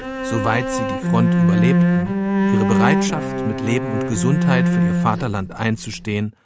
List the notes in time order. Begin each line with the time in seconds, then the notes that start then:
0.00 C4
1.02 F3
2.05 G3
3.08 C3
4.14 F3